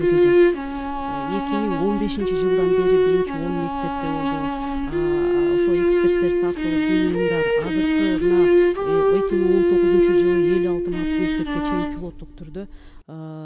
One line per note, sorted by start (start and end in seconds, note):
0.00 0.54 F4
0.54 2.17 C#4
2.20 3.26 F#4
3.26 4.90 C#4
4.92 6.55 F4
6.56 7.11 D#4
7.14 7.64 A#4
7.64 8.19 D#4
8.20 8.74 F4
8.75 9.29 G4
9.29 10.92 F4
10.92 11.45 D#4
11.45 11.99 D4